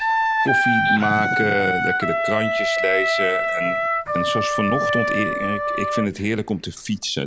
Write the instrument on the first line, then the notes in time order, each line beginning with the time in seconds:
trumpet
0.00 A5
0.47 G5
1.00 F#5
2.01 E5
4.06 D5